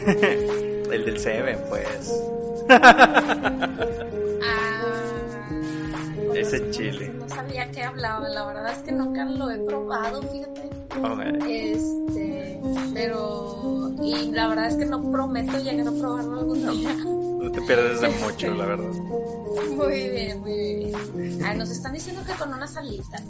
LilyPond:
\new Staff \with { instrumentName = "tuba" } { \time 4/4 \tempo 4 = 88 gis2 cis'4 ais4 | dis'8 d'8 c'8 ais8 gis4 ais4 | dis4 gis4 cis2 | cis'4 c'4 gis4 cis'4 |
c'8 d'8 dis'4 cis'8 c'8 ais4 | c'8 d'8 dis'8 d'8 c'4 d'4 | dis'4 f'4 ais4 f4 | ais8 gis8 g4 gis4 f4 | }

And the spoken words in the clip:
el del Seven, pues. Ah, con Ese chile. No sabía qué hablaba. La verdad es que nunca lo he probado, fíjate. Ok. Este, pero. Y la verdad es que no prometo llegar a probarlo algún día. No te pierdes de mucho, la verdad. Muy bien, muy bien. Ay, nos están diciendo que con unas alitas,